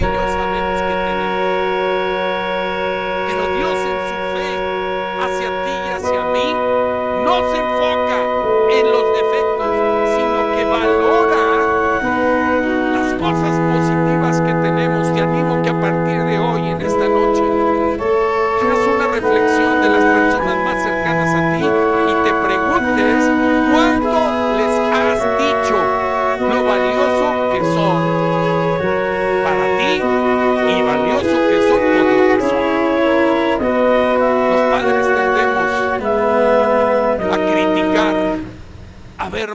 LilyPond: <<
  \new Staff \with { instrumentName = "clarinet" } { \time 4/4 \tempo 4 = 50 cis''1~ | cis''4 dis''2. | e''4 fis''2 e''4~ | e''1 |
fis''4 gis''4 fis''2 | e''2 dis''4 cis''4~ | cis''4 dis''4 b'4 cis''4 | dis''8 e''8 fis''4 e''4 dis''4 | }
  \new Staff \with { instrumentName = "saxophone" } { \time 4/4 ais'1~ | ais'4 b'2.~ | b'4 cis''4 b'8 fis'8 gis'4~ | gis'2 b'4 cis''4 |
b'2 cis''4 b'4~ | b'4 cis''4 b'2 | ais'4 b'8 ais'8 gis'4. ais'8 | b'4 cis''4 b'4 ais'4 | }
  \new Staff \with { instrumentName = "cello" } { \time 4/4 fis'1~ | fis'1 | e'2 dis'4 b4~ | b2 e'4 a'4 |
dis'4 e'2 dis'4 | gis'4 fis'2 gis'4 | fis'2 gis'8 fis'8 e'4 | fis'2 b4 dis'4 | }
  \new Staff \with { instrumentName = "tuba" } { \time 4/4 fis1~ | fis4 b2 a4 | gis4 a4 b4 e4~ | e2 gis4 a8 b8 |
a8 gis8 fis8 e8 a4 b4~ | b4 ais4 b4 e4 | fis4 b4 e'8 dis'8 cis'4 | b4 ais4 gis4 fis4 | }
>>